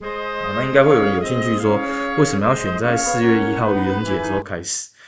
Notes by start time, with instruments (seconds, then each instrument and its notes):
0.00 bassoon G#3, clarinet G#4, oboe C5, flute D#5
0.79 bassoon C#4, oboe C#5, flute F5
1.20 bassoon C4, flute D#5, oboe D#5
1.59 bassoon C#4, oboe C#5, flute F5
2.41 bassoon G#3, oboe C5, flute D#5
2.81 bassoon C#4, oboe C#5, flute F5
3.03 bassoon B3
3.20 bassoon A#3, clarinet C#4, flute F#5
3.62 bassoon B3, clarinet D#4, oboe B4
4.03 bassoon E3, clarinet E4, flute G#5
4.19 clarinet D#4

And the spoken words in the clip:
好，那应该会有人有兴趣说，为什么要选在四月一号愚人节的时候开始？